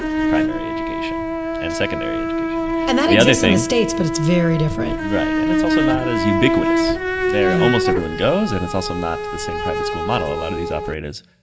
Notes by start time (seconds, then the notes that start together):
0.00 D#4
0.49 E4
4.98 D#4
5.99 E4
6.95 F#4
7.96 G#4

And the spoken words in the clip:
primary education and secondary education. And that The exists in the States, but it's very different. Right. And it's also not as ubiquitous. There, Yeah. almost everyone goes, and it's also not the same private school model. A lot of these operate as